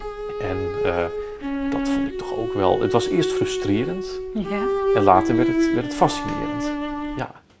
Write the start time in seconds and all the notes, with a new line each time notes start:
0.00 G#4
1.41 C#4
2.10 F#4
4.43 G4
5.13 E4
5.81 D4